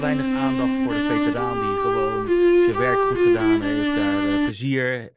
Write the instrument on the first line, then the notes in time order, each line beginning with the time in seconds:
viola
0.00 C4
0.89 D4
1.37 G4
2.27 F4
2.73 G4
3.15 F4
3.40 E4
3.61 D4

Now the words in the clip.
weinig aandacht voor de veteraan die gewoon zijn werk goed gedaan heeft, daar uh, plezier